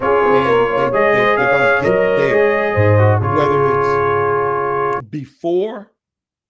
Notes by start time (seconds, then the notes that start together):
0.00 C#4 F4 G#4 C#5
0.24 C4
0.44 A#3 A#4
0.70 C#5
0.93 G#3 G#4 D#5
1.15 C5
1.36 C#4 C#5 F5
1.83 F#3 A#4 D#5
2.28 G#3 G#4
2.72 G#2 C5
2.98 F#4
3.19 C#3 F4 G#4 C#5